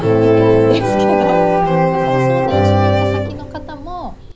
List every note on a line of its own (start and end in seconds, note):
0.00 0.84 A2
0.00 0.81 C4
0.00 0.79 E4
0.00 0.80 A4
0.79 1.22 G3
0.79 1.64 D4
0.79 3.26 G4
0.79 1.62 B4
1.22 1.63 F3
1.63 2.03 E3
1.63 3.31 C4
1.63 2.47 C5
2.03 2.44 C3
2.49 3.31 G2
2.49 3.32 D5